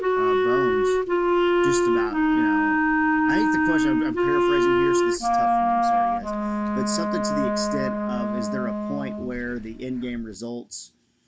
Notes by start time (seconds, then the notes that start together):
0.00 F#4
1.06 F4
2.10 D#4
4.13 F4
5.19 A#3
6.21 G#3